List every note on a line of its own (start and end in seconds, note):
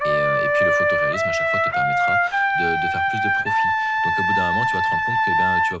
0.00 1.13 D5
1.13 1.70 E5
1.72 2.29 F5
2.31 3.45 G5
3.45 5.76 A5